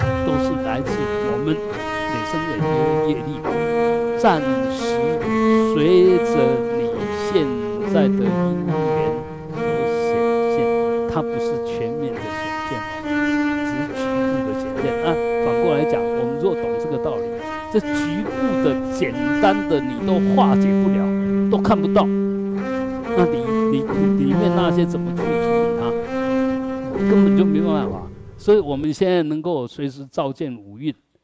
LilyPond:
\new Staff \with { instrumentName = "double bass" } { \time 4/4 \tempo 4 = 69 c'4 gis4 dis'4 dis4 | ais4 c'8 ais8 a4 ais4 | gis4 g8 f8 dis4 ais4~ | ais2 dis'4 d'4 |
c'4 ais2. | dis'8 d'8 c'4 d'4 g4~ | g2 c'8 ais8 a8 g8 | f4 ais4 c'4 g4 | }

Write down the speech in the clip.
都是来自我们累生累劫的业力，暂时随着你现在的因缘所显现。它不是全面的显现哦，只是局部的显现。那反过来讲，我们若懂这个道理，这局部的简单的你都化解不了，都看不到，那你你里面那些怎么去处理它？嗯，根本就没办法。所以我们现在能够随时照见五蕴，